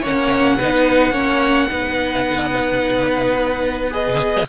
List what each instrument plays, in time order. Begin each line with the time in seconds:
0.00 cello A#3, viola C#4, violin C#5 F#5
0.57 cello B3, viola D#4, violin B4
1.10 cello A#3, viola C#4, violin C#5
1.69 cello B3, viola D#4, violin B4
3.90 viola G#4, violin D#5